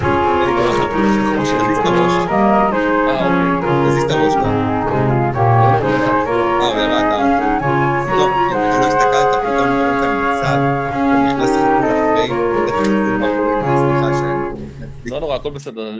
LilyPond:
<<
  \new Staff \with { instrumentName = "flute" } { \time 4/4 \tempo 4 = 132 cis''2. c''4 | cis''4 dis''4 c''4 cis''4 | ais'4.~ ais'16 gis'2 cis''16~ | cis''8. c''4 cis''4 dis''4 f''16~ |
f''16 fis''8 gis''4 ais''4 fis''4~ fis''16~ | fis''8. f''2.~ f''16~ | f''4 ais'4 dis''4 cis''4~ | cis''4 c''4 cis''2 | }
  \new Staff \with { instrumentName = "flute" } { \time 4/4 gis'4 ais'2 gis'4~ | gis'4 ais'4 gis'2~ | gis'4 g'8. dis'4. f'8 g'16~ | g'8. gis'4 ais'4 gis'4~ gis'16~ |
gis'8. cis''2 c''4~ c''16~ | c''8. cis''2.~ cis''16 | gis'4 g'4 a'4 ais'4~ | ais'4 gis'2. | }
  \new Staff \with { instrumentName = "clarinet" } { \time 4/4 f'2 dis'2 | f'4 ais4 dis'4 cis'4 | f'4 dis'8 cis'16 c'4 gis4 ais16~ | ais8. dis'4 f'4 dis'4 cis'16~ |
cis'16 dis'8 f'4 fis'8 f'8 dis'4 gis'16~ | gis'1 | cis'4 dis'2 f'4 | dis'2 f'2 | }
  \new Staff \with { instrumentName = "double bass" } { \time 4/4 cis'8 c'8 ais8 gis8 g4 gis4 | f4 g4 gis4 f4 | cis4 dis8. gis,4 c4 ais,16~ | ais,8. gis4 ais4 c'4 cis'16~ |
cis'8. cis4 fis4 gis4~ gis16~ | gis8. cis'2~ cis'16 cis4 | cis'2 c'4 ais8 gis8 | g4 gis4 cis2 | }
>>